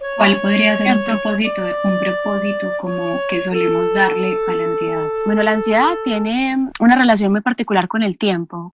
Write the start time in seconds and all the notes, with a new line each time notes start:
0.00 C#5
1.42 D5
2.83 C#5
3.52 A4